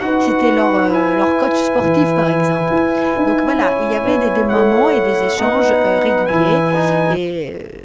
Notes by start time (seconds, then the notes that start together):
0.00 D#4 F#4 B4 F#5
0.89 E4 G#5
1.80 E3
2.70 E4
3.16 D#4
3.58 C#4 C#5
4.04 B3
4.49 A3 F#5
5.38 B3 D#4 B4
6.26 E3 E4 G#5
6.74 D#4